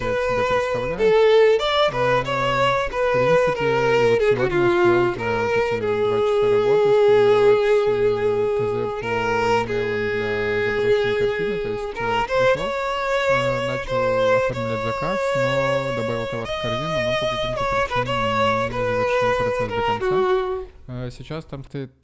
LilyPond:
\new Staff \with { instrumentName = "violin" } { \time 4/4 \tempo 4 = 93 b'4. a'4 d''8 b'8 cis''8~ | cis''8 b'4 ais'4 gis'16 fis'16 f'4 | ais'4 gis'2.~ | gis'2 ais'4 gis'4~ |
gis'2~ gis'8 ais'8 c''8 cis''8~ | cis''4. c''4 cis''4.~ | cis''4. dis''4.~ dis''16 cis''8 b'16 | cis''4 b'4. ais'8 fis'4 | }